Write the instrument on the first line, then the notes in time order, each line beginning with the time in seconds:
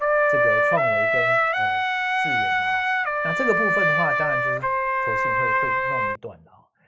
trumpet
0.00 D5
0.77 E5
1.53 F#5
3.05 D5
4.62 C5